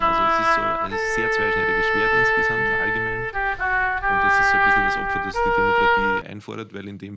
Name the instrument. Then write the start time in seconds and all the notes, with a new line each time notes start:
oboe
0.00 E4
0.90 A4
3.33 G4
3.58 F#4
4.01 G4
5.34 A#4